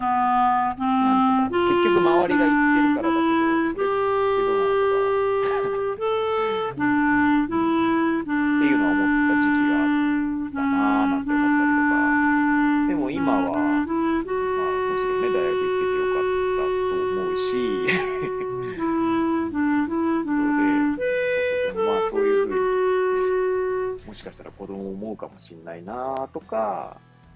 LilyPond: \new Staff \with { instrumentName = "clarinet" } { \time 4/4 \tempo 4 = 80 b4 c'4 f'4 d'4 | e'4 g'2. | a'4 d'4 e'4 d'4~ | d'2 cis'4 d'4~ |
d'4. cis'8 d'8 e'8 fis'4~ | fis'1~ | fis'4 e'4 d'8 e'8 d'4 | b'4 a'8 g'8 fis'2 | }